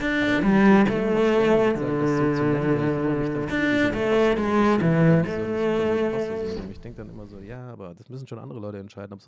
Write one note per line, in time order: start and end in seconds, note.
0.00 0.42 D4
0.42 0.85 G3
0.89 1.74 A3
1.74 3.48 D3
3.49 3.93 D4
3.93 4.36 A3
4.36 4.80 G#3
4.81 5.24 E3
5.25 6.56 A3